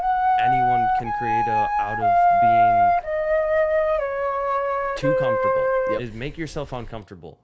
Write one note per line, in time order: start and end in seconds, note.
0.00 1.00 F#5
1.03 2.01 G#5
2.01 3.01 F5
3.02 3.99 D#5
3.99 4.99 C#5
5.01 6.01 C5